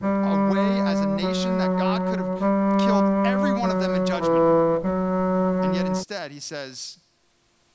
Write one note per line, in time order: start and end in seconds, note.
0.01 1.21 G3
1.21 2.39 F#3
2.39 3.59 G3
3.61 4.18 F#3
4.18 4.78 E3
4.83 6.03 F#3